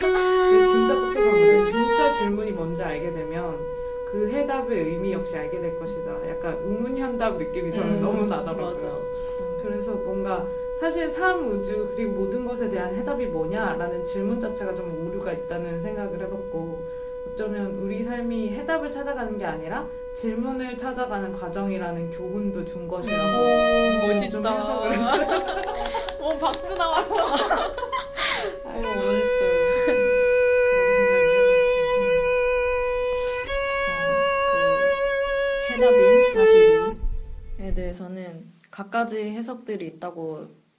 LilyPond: \new Staff \with { instrumentName = "violin" } { \time 4/4 \tempo 4 = 52 fis'4 gis'8 ais'8 b'2~ | b'1~ | b'1~ | b'1~ |
b'1 | dis''4 cis''2.~ | cis''4 b'2.~ | b'4 cis''2 b'8 a'8 | }